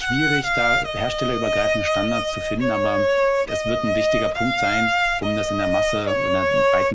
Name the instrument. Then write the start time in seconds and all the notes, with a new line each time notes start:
violin
0.00 F#5
0.43 F5
0.84 D#5
2.60 C#5
3.47 D#5
4.34 F5
5.22 D#5
6.06 C#5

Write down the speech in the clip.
schwierig, da herstellerübergreifende Standards zu finden, aber es wird ein wichtiger Punkt sein, um das in der Masse, in der breiten